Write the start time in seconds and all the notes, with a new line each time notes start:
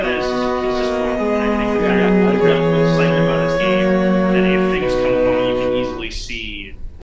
0.00 B3 F#4 D#5
0.64 A#3
1.18 G#3 G#4
1.79 F#3
2.40 E3 C#5
3.58 F#3 A#3 F#4
4.80 B2 D#4 B4